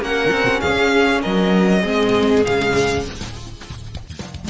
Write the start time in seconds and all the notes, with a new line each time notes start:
0.00 A#3 C#4 A#4 F#5
0.31 C4
0.60 C#4 G#4 F5
1.21 F#3 A#4 D#5
1.80 G#3 C4 G#4
2.44 C#3 G#3 F5